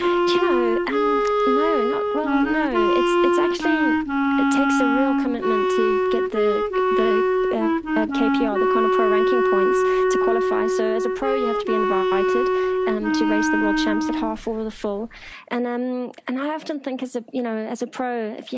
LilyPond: \new Staff \with { instrumentName = "clarinet" } { \time 4/4 \tempo 4 = 134 f'2 gis'2~ | gis'4 cis'8 dis'8 f'2 | dis'4 cis'2. | fis'2 gis'4 fis'4~ |
fis'4 e'8 dis'8 cis'4 fis'4~ | fis'1~ | fis'4 gis'4 fis'2~ | fis'4 dis'2. | }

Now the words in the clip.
You know, um, no, not well. No, it's it's actually it takes a real commitment to get the the uh, KPR, the Kona Pro ranking points to qualify. So as a pro, you have to be invited um, to race the world champs at half or the full. And um, and I often think as a you know as a pro, if you